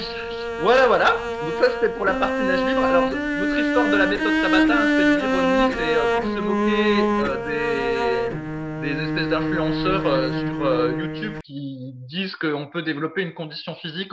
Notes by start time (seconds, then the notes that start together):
0.00 A#3
2.09 C4
3.11 D4
4.18 D#4
4.68 D4
5.20 C4
5.73 A#3
6.22 G#3
7.26 A#3
8.33 D#3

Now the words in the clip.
voilà, voilà. Donc, ça, c'était pour la partie nage libre. Alors, notre histoire de la méthode Tabata, hein, c'était de l'ironie, c'est euh, pour se moquer euh, des, des espèces d'influenceurs euh, sur euh, YouTube qui disent qu'on peut développer une condition physique